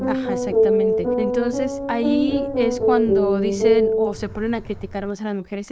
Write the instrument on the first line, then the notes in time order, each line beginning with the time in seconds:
tuba
0.00 C4
0.24 B3
0.51 A3
1.04 B3
1.52 C#4
2.02 D4
2.30 C#4
2.54 B3
2.80 A3
3.07 G3
3.59 A3